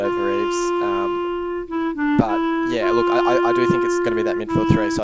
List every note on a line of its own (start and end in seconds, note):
0.00 1.67 F4
1.67 1.94 E4
1.94 2.22 D4
2.25 2.78 E4
2.78 4.44 F4
4.44 5.00 E4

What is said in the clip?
over Eaves. Um, but yeah, look, I, I do think it's going to be that midfield three. So